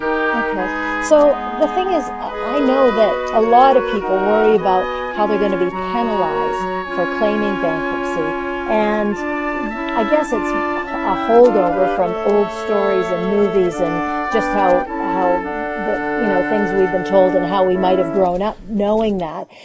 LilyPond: <<
  \new Staff \with { instrumentName = "flute" } { \time 4/4 \tempo 4 = 105 ais'4 b'4 gis'2 | dis''2 cis''4 fis''4 | gis''2 ais''2 | gis''1 |
a''2.~ a''8 g''8 | f''4 e''2. | fis''4 g''4 a''4 fis''4~ | fis''2. e''4 | }
  \new Staff \with { instrumentName = "oboe" } { \time 4/4 g'4 gis'4 dis'2 | b'2 cis''8 b'8 ais'4 | dis''4 cis''2.~ | cis''1 |
d''4 e''4 d''4 e''4 | a'8 b'8 cis''2. | d''2 a'2~ | a'1 | }
  \new Staff \with { instrumentName = "clarinet" } { \time 4/4 dis'2 b2 | gis'4 fis'2.~ | fis'4 f'4 fis'2 | f'1~ |
f'4 e'4 f'4 e'4 | f'8 g'8 a'2.~ | a'4 d'4 e'4 d'4~ | d'2. e'4 | }
  \new Staff \with { instrumentName = "bassoon" } { \time 4/4 dis4 gis2.~ | gis8 ais8 b4 ais4 dis'4 | b4 cis'4 fis8 gis8 ais8 fis8 | cis'1 |
d'4 cis'4 d'4 cis'4 | d'4 a2. | d'4 b4 cis'4 d'4 | d2 d'4 cis'4 | }
>>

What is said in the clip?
Okay. So the thing is, I know that a lot of people worry about how they're going to be penalized for claiming bankruptcy. And I guess it's a holdover from old stories and movies and just how, how the, you know, things we've been told and how we might have grown up knowing that.